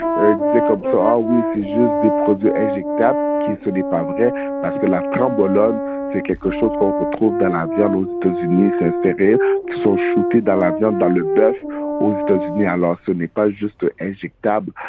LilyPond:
\new Staff \with { instrumentName = "horn" } { \time 4/4 \tempo 4 = 150 e'4 d'4 c'8 d'8 e'4 | d'2 cis'4 d'4~ | d'4 cis'2.~ | cis'1 |
d'2 f'4 e'4 | f'2. g'4 | f'2 dis'4 f'4 | g'4 d'2. | }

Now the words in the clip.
euh, disaient comme ça, ah oui, c'est juste des produits injectables. Qui ce n'est pas vrai parce que la trembolone, c'est quelque chose qu'on retrouve dans la viande aux États-Unis, c'est un stérile qui sont shootés dans la viande, dans le bœuf aux États-Unis. Alors, ce n'est pas juste injectable.